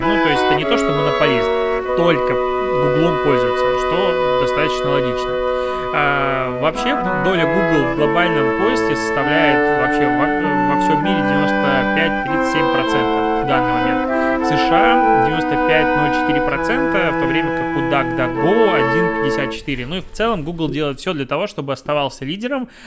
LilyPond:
<<
  \new Staff \with { instrumentName = "flute" } { \time 4/4 \tempo 4 = 98 gis''8 fis''8 e''2 dis''4~ | dis''1~ | dis''2. b'4 | e''8. d''16 cis''2 fis''4~ |
fis''4 a''4 g''2~ | g''4 fis''2 e''8 fis''8 | g''4 fis''2 gis''4~ | gis''2 cis''2 | }
  \new Staff \with { instrumentName = "oboe" } { \time 4/4 b'4 cis''2 b'4~ | b'1~ | b'2. e'8 fis'8 | gis'4 a'2.~ |
a'2 b'2 | c''2 b'4 g'8 a'8 | b'1~ | b'2 a'2 | }
  \new Staff \with { instrumentName = "clarinet" } { \time 4/4 e'8 fis'8 gis'4 fis'2~ | fis'1~ | fis'2. b4 | e'2. d'4~ |
d'1 | e'2 dis'4 e'4~ | e'4 dis'2 e'4~ | e'1 | }
  \new Staff \with { instrumentName = "bassoon" } { \time 4/4 e'8 dis'8 cis'8 b8 ais4 b4~ | b1~ | b2~ b8 b,8 gis8 fis8 | e4 a4 a,4 d4~ |
d4 fis4 g2 | c'8 b8 a4 b8 c'4. | b8 a8 b2 e4~ | e2 a2 | }
>>